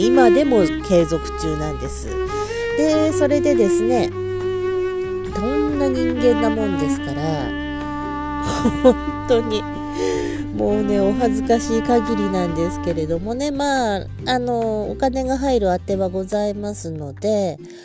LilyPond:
\new Staff \with { instrumentName = "viola" } { \time 4/4 \tempo 4 = 146 f'4 dis'4 gis'2~ | gis'4 fis'8 gis'8 ais'4 gis'8 fis'8 | f'2 fis'2~ | fis'4 gis'4 fis'8 e'8 d'4 |
cis'4 d'2.~ | d'1~ | d'2 c'2 | d'1 | }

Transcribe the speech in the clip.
今でも継続中なんです。でそれでですねどんな人間なもんですから本当にもうねお恥ずかしい限りなんですけれどもねまああのお金が入るあてはございますので